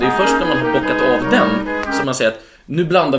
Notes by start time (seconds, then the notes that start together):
0.00 G#3 B3 D#4 G#4
0.21 A#3 C#4
0.40 B3 D#4 G#4
0.60 A#3 G4 A#4
0.81 G#3 G#4 B4
1.20 G3 A#4 C#5
1.64 G#3 G#4 B4
1.85 C#4 G4 A#4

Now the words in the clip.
Det är först när man har bockat av den som man säger att nu blandar